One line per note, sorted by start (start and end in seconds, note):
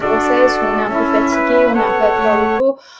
0.00 0.86 D4
0.00 0.88 F#4
0.00 1.31 A4
0.00 0.86 D5
0.86 1.73 C#4
0.86 1.73 E4
0.86 1.73 E5
1.31 1.74 B4
1.73 2.17 B3
1.73 2.60 A4
1.73 2.60 C#5
1.73 2.60 F#5
2.17 2.60 A3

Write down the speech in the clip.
grossesse où on est un peu fatigué, on est un peu à fleur de peau,